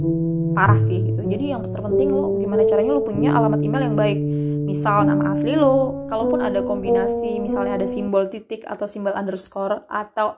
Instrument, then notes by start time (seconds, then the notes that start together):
tuba
0.00 E3
0.65 A2
1.22 F#3
1.89 G3
2.51 A3
3.14 D3
4.97 D4
5.58 C#4
6.21 B3
6.85 A#3
7.46 B3